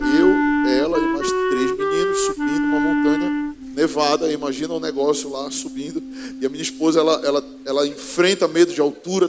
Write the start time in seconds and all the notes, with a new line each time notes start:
0.00 D4
0.91 E4
1.18 F#4
1.76 G4
2.36 D4
3.53 C4